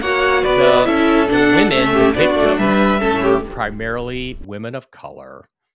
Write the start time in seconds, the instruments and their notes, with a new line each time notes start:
0.00 cello A#3, viola F#4, violin C#5 F#5
0.42 cello B3, violin B4 D5
0.84 cello C#4, viola E4, violin A4 E5
1.26 viola D4, cello D4, violin F#5
1.70 cello A3, viola C#4, violin E5
1.92 violin G4
2.14 cello B3, viola D4, violin F#4 D5
2.34 cello A3
2.57 cello G3, violin B4 E5
2.99 cello A3, viola C#4, violin A4
3.22 violin G4